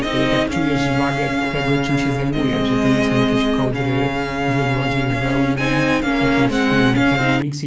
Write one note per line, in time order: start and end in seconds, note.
0.00 0.47 C4
0.00 0.51 D#4
0.00 7.38 G#4
0.00 0.47 D#5
0.47 1.40 C#4
0.47 2.33 C#4
0.47 2.32 F5
1.44 2.34 C#3
2.32 3.71 G#3
2.32 3.71 C4
2.32 3.70 D#5
3.71 5.10 C#3
3.71 5.56 C#4
3.71 5.56 F5
5.12 5.58 C#4
5.56 6.03 C4
5.56 6.04 D#4
5.56 6.01 G#5
6.01 6.48 A#3
6.01 6.50 C#4
6.01 6.47 F5
6.48 6.95 G#3
6.48 6.93 C4
6.48 6.95 F#5
6.93 7.17 C#4
6.93 7.16 C#4
6.93 7.41 F5
7.16 7.39 C4
7.16 7.42 D#4